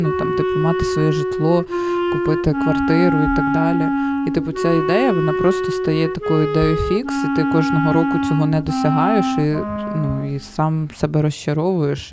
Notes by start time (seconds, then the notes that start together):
0.00 F#4
1.68 F4
2.47 C#4
4.51 F#4
6.19 G#4
7.01 C#4
8.64 C4
9.47 G#3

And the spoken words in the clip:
Ну там, типу, мати своє житло, купити квартиру і так далі. І, типу, ця ідея вона просто стає такою ідеєю фікс, і ти кожного року цього не досягаєш, і ну, і сам себе розчаровуєш